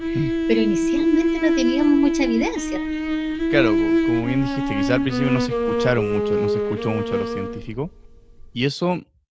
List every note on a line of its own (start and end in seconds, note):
0.00 2.54 E4
2.55 3.39 D#4
3.39 4.23 E4
4.23 5.07 C#4
5.09 5.49 B3
5.49 5.91 A#3
5.94 6.77 G#3
6.77 7.61 A#3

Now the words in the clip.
Mm. Pero inicialmente no teníamos mucha evidencia. Claro, como bien dijiste, quizás al principio no se escucharon mucho, no se escuchó mucho a los científicos, y eso